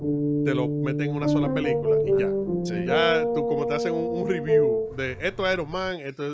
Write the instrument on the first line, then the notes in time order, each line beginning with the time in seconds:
tuba
0.00 D3
1.22 D4
1.44 C4
1.63 A#3
1.83 A3
2.06 G3
2.47 F3
2.87 A#3
4.46 A3